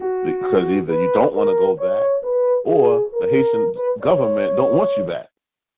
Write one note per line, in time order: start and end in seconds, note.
0.00 0.87 F#4
0.87 1.32 B4
1.34 1.77 A#4
1.77 2.22 C#5
2.23 2.64 B4
2.64 3.09 G#4
3.12 3.75 A#4
3.75 3.97 B4
4.00 5.09 C#5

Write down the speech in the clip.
because either you don't want to go back or the Haitian government don't want you back.